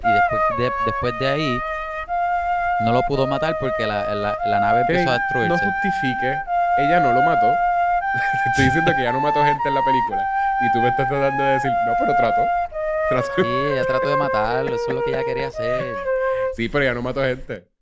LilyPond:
\new Staff \with { instrumentName = "flute" } { \time 4/4 \tempo 4 = 116 f''8 dis''8 cis''4 dis''2 | f''2 dis''2~ | dis''8 f''4 g''2~ g''8~ | g''8 f''2. g''8~ |
g''4. a''4 ais''4 g''8~ | g''4. gis''4 f''4.~ | f''8 dis''4 cis''4 c''4. | ais'2 dis''8 cis''8 c''4 | }